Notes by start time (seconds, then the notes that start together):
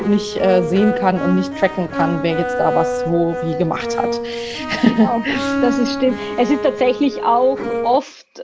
0.00 G#3
0.38 A#3
0.77 B3
1.15 C#4
1.51 D#4
1.90 C#4
2.28 B3
3.80 A#3
4.54 D#4
5.31 C#4
6.07 G#3
7.62 A#3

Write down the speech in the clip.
nicht äh, sehen kann und nicht tracken kann, wer jetzt da was wo wie gemacht hat. Genau, das ist stimmt. Es ist tatsächlich auch oft